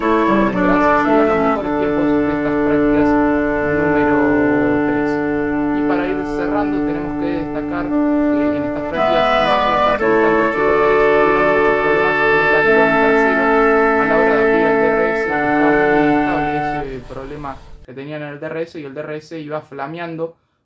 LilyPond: <<
  \new Staff \with { instrumentName = "flute" } { \time 4/4 \tempo 4 = 114 cis''4 d''4 e''4 fis''4~ | fis''1~ | fis''1~ | fis''1~ |
fis''4 e''4 d''4 cis''4 | d''1 | e''1~ | e''4 fis''2. | }
  \new Staff \with { instrumentName = "oboe" } { \time 4/4 a'1~ | a'1~ | a'1~ | a'1~ |
a'4 b'2 a'4~ | a'1~ | a'1~ | a'1 | }
  \new Staff \with { instrumentName = "clarinet" } { \time 4/4 e'4 d'4. cis'8 d'4~ | d'1~ | d'1~ | d'1~ |
d'4 b2 e'4 | fis'1 | cis'1~ | cis'4 d'2. | }
  \new Staff \with { instrumentName = "bassoon" } { \time 4/4 a8 g8 fis8 d8 a4 d4~ | d1~ | d1~ | d2. d'4~ |
d'4 gis2 a4 | d1 | a1~ | a4 d2. | }
>>